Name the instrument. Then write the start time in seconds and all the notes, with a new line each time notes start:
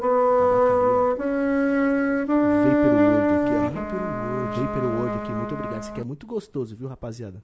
bassoon
0.00 B3
1.17 C#4
2.27 D4
3.74 G#3